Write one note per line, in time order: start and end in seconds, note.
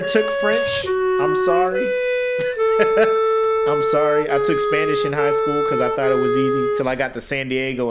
0.00 0.83 C#5
0.83 1.69 F#4
1.70 2.56 B4
2.56 4.26 A4
4.26 5.12 G#4
5.14 5.99 A4
5.99 6.85 G#4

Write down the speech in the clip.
took French. I'm sorry. I'm sorry. I took Spanish in high school because I thought it was easy till I got to San Diego